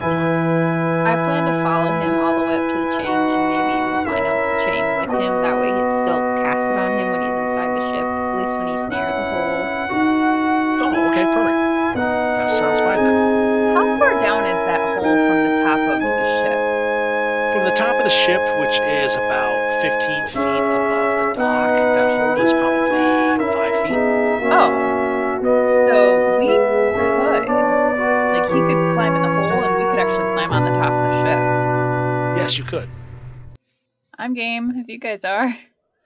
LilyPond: <<
  \new Staff \with { instrumentName = "trumpet" } { \time 4/4 \tempo 4 = 59 gis''2. fis''4 | e''4 dis''2.~ | dis''8. fis''2 gis''4 fis''16~ | fis''8. gis''2 g''4 gis''16~ |
gis''1 | e''4 fis''4 gis''4 e''4~ | e''4 dis''4 e''4 d''4 | cis''2 b'2 | }
  \new Staff \with { instrumentName = "horn" } { \time 4/4 b'1 | ais'4 b'2.~ | b'1~ | b'16 a'8 gis'4 ais'2 c''16~ |
c''1 | gis'4 b'2 ais'8 gis'8 | fis'2 gis'4 cis''8 b'8~ | b'4 ais'4 fis'2 | }
  \new Staff \with { instrumentName = "trombone" } { \time 4/4 e'2. fis'4 | e'4 fis'2.~ | fis'8. e'4 fis'4 e'4 dis'16~ | dis'4.~ dis'16 e'4 dis'4~ dis'16~ |
dis'1 | cis'4 dis'4 e'8 fis'8 e'8 dis'8 | cis'4 b4. cis'8 d'8 fis'8 | g'8 cis'8 fis'8 e'8 d'2 | }
  \new Staff \with { instrumentName = "tuba" } { \time 4/4 e2 e'4 dis'4 | cis'4 b2.~ | b8. cis'4 dis'4 e'4 b16~ | b8. c'4 cis'4 dis'4 gis16~ |
gis1 | cis'4 b4 e'8 dis'8 cis'8 b8 | ais4 b4 gis8 ais8 b4 | e4 fis4 b,2 | }
>>